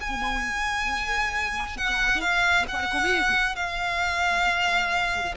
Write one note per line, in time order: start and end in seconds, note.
0.00 1.77 G#5
1.77 2.20 F#5
2.20 2.65 F5
2.68 3.55 F#5
3.55 5.34 F5